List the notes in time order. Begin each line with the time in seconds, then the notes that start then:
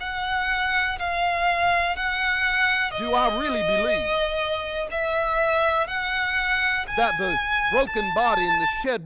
0.00 F#5
0.99 F5
1.96 F#5
2.91 D#5
4.91 E5
5.87 F#5
6.87 G#5
7.86 A5